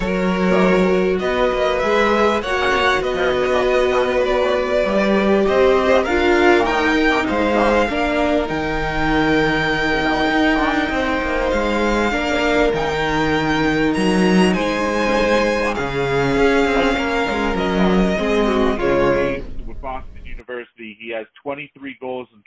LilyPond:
<<
  \new Staff \with { instrumentName = "violin" } { \time 4/4 \tempo 4 = 99 cis''2 dis''4 e''4 | fis''4 dis''2 d''4~ | d''4 dis''4 f''4 g''4 | f''2 g''2~ |
g''2. f''4~ | f''4 g''2 ais''4 | gis''2 f''2~ | f''4 dis''2 cis''4 | }
  \new Staff \with { instrumentName = "violin" } { \time 4/4 ais'2 b'2 | cis''4 b'2.~ | b'4 c''4 ais'2 | c''4 ais'2.~ |
ais'2 c''2 | ais'1 | c''2 gis'2 | ais'2 gis'8 fis'8 f'4 | }
  \new Staff \with { instrumentName = "viola" } { \time 4/4 fis'2. gis'4 | fis'1 | g'2 f'4 dis'4~ | dis'4 d'4 dis'2~ |
dis'1 | d'4 dis'2.~ | dis'2 cis'2~ | cis'2 c'4 gis4 | }
  \new Staff \with { instrumentName = "cello" } { \time 4/4 fis2 b8 ais8 gis4 | ais4 b2. | g4 c'4 d'4 dis'4 | gis4 ais4 dis2~ |
dis4 dis'8 d'8 c'8 ais8 gis4 | ais4 dis2 fis4 | gis2 cis4 cis'8 c'8 | ais8 gis8 fis4 gis4 cis4 | }
>>